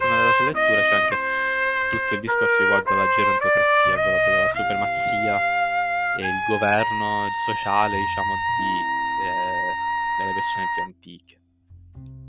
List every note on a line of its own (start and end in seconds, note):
0.00 0.54 C5
0.54 1.10 D#5
1.10 2.24 C5
2.27 2.84 A#4
2.86 3.40 C5
3.40 3.96 D5
3.96 4.53 D#5
4.54 6.21 F5
6.21 6.78 G#5
6.78 10.88 A#5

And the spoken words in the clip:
una veloce lettura c'è anche tutto il discorso riguardo alla gerontocrazia, ovvero proprio la supremazia e il governo sociale, diciamo, dei, eh, delle persone più antiche.